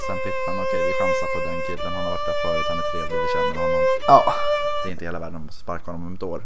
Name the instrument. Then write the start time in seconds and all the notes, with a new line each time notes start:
violin
0.00 C5
1.77 D5
3.09 B4
3.55 C5
4.01 D5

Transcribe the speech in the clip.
Sen Pittman, okej okay, vi chansar på den killen. Han har varit där förut, han är trevlig, vi känner honom. Ja. Det är inte hela världen att sparka honom om ett år.